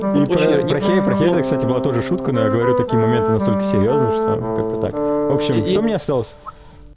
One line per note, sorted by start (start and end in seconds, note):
0.00 0.26 G3
0.29 0.79 F3
0.79 1.28 G3
1.28 2.31 C3
2.32 2.58 C4
2.60 2.85 B3
2.87 3.37 A3
3.37 3.86 G3
3.86 4.38 A3
4.38 4.89 A2
4.91 5.93 D3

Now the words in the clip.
И про, хей, про хей, кстати, была тоже шутка, но я говорю такие моменты настолько серьезные, что как-то так. В общем, что мне осталось?